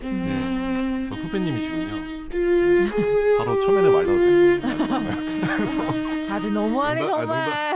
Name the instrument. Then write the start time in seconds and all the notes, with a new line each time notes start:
viola
0.02 C4
1.12 D#4
2.31 F4
2.90 G#4
3.47 G4
4.04 F4
4.58 D#4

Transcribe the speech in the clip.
음. 네. 어. 어, 후배님이시군요. 네. 바로 초면에 말라도 되는 거예요. 다들 너무하네 농담- 아, 정말.